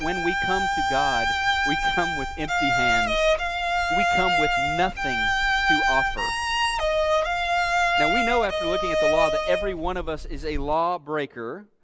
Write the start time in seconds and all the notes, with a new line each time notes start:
0.00 G5
2.48 F5
3.06 D#5
3.38 F5
4.96 G5
6.17 A#5
6.78 D#5
7.24 F5
8.49 D#5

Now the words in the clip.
when we come to God, we come with empty hands. We come with nothing to offer. Now, we know after looking at the law that every one of us is a lawbreaker.